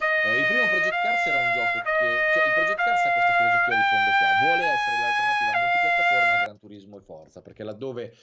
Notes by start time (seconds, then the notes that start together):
0.00 D#5
0.91 F5
1.85 D#5
2.77 F5
3.70 G5
4.61 G#5
5.53 F5